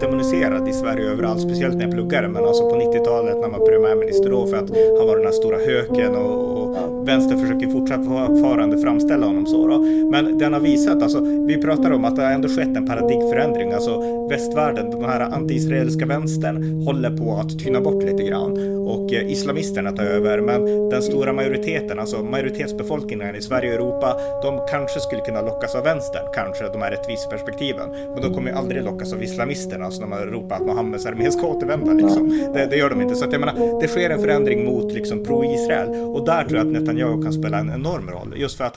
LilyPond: \new Staff \with { instrumentName = "tuba" } { \time 4/4 \tempo 4 = 51 c'4 f4 ais4 a8 g8 | a4 b4 c'4 d'4 | dis'4 d'4 c'4 ais4~ | ais4 dis2 g4~ |
g4 gis2. | cis'1 | fis2 fis'8 f'8 dis'8 cis'8 | b8 ais8 gis4 ais4 dis4 | }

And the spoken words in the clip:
demoniserad i Sverige överallt, speciellt när jag pluggade, men alltså på 90-talet när han var premiärminister då, för att han var den här stora höken och, och ja. vänster försöker fortfarande framställa honom så då. Men den har visat, alltså, vi pratar om att det har ändå skett en paradigmförändring, alltså västvärlden, den här anti-israeliska vänstern håller på att tyna bort lite grann och eh, islamisterna tar över, men den stora majoriteten, alltså majoritetsbefolkningen i Sverige och Europa, de kanske skulle kunna lockas av vänstern, kanske de här rättviseperspektiven. Men de kommer ju aldrig lockas av islamisterna, alltså när man ropar att Muhammeds armé ska återvända liksom. Det, det, gör de inte. Så att jag menar, det sker en förändring mot liksom pro-Israel. Och där tror jag att Netanyahu kan spela en enorm roll. Just för att